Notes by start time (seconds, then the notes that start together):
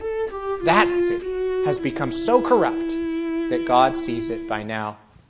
0.00 A4
0.30 G4
0.60 F4
1.21 F#4
1.78 E4